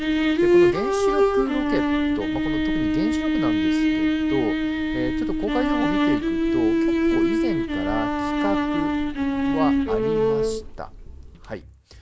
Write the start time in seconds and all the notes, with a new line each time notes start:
0.00 D#4
0.36 F4
0.73 G4
1.47 D4
2.20 D#4
5.47 D4
6.21 E4
7.68 D4
9.15 C#4
9.86 A3